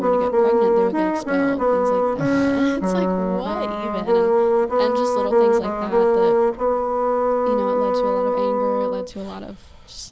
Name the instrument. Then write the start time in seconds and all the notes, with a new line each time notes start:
bassoon
0.00 B3
0.31 A#3
0.91 D#4
1.25 C#4
1.58 B3
2.17 C#4
2.81 F#3
3.43 G#3
4.05 A#3
4.68 B3
5.29 A#3
5.62 G#3
5.90 A#3
6.57 B3